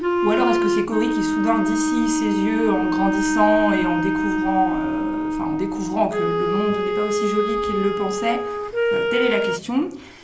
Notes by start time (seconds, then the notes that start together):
0.00 F4
0.87 D#4
6.09 G#4
8.72 A#4